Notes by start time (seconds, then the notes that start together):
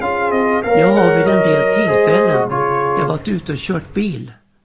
0.00 C#4 F4 G#4 F5
0.31 C4 D#5
0.62 A#3 A#4 C#5 F5
0.94 G#3 F#5
1.25 F#3 D#5
1.86 G#3 G#4 C5
2.32 F#4
2.49 C#3 F4 G#4 C#5